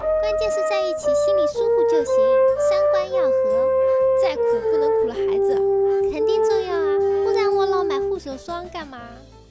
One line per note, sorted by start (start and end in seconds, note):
0.00 1.03 D#5
1.03 1.54 D5
1.54 2.06 A#4
2.06 2.55 C5
2.55 3.07 D5
3.10 4.35 C5
4.35 4.61 A#4
4.61 5.12 A4
5.14 6.15 G4
6.15 6.66 A4
6.67 8.21 G4